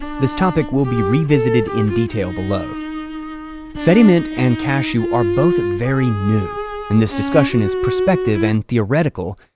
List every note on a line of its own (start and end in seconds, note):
0.00 0.82 D4
0.84 1.26 G4
1.29 1.67 A4
1.67 1.88 G4
1.88 2.08 F4
2.08 3.75 D#4
3.75 4.16 D4
4.16 4.97 D#4
4.97 5.80 F4
5.84 7.09 G#4
7.09 7.49 C#4
7.49 8.32 F#4
8.34 8.55 E4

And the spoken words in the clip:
This topic will be revisited in detail below. Fedimint and Cashu are both very new, and this discussion is prospective and theoretical